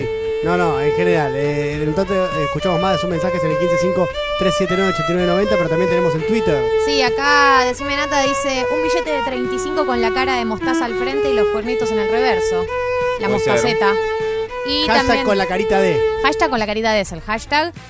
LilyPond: \new Staff \with { instrumentName = "violin" } { \time 4/4 \tempo 4 = 116 a'1 | cis''4 d''4 c''2 | d''4 e''4 d''8 c''8 b'4 | a'2 b'4 cis''4~ |
cis''8 b'4 ais'8 fis'2~ | fis'8 e'8 fis'8 gis'4 a'4.~ | a'8 b'4 a'2~ a'8 | b'2 a'2 | }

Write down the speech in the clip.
sí. No, no, en general. Eh, entonces escuchamos más de sus mensajes en el 155-379-8990, pero también tenemos en Twitter. Sí, acá Decime Nata dice un billete de 35 con la cara de mostaza al frente y los cuernitos en el reverso. La Puede ser. Y Hashtag también con la carita de. hashtag con la carita de es el hashtag.